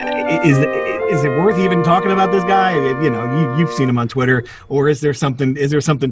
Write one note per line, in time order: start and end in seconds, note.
0.00 0.49 B3
0.00 0.51 D4
0.00 0.48 D5
0.00 0.25 G5
0.25 0.49 F5
0.48 0.71 C4
0.48 1.00 G4
0.48 1.45 C5
0.48 0.98 D#5
0.71 0.96 A#3
0.97 1.45 A3
0.97 3.94 F4
0.97 1.23 F5
1.23 1.48 D#5
1.45 3.91 A#3
1.45 3.89 A#4
1.45 3.93 D5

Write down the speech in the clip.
is is it worth even talking about this guy? You know, you you've seen him on Twitter, or is there something is there something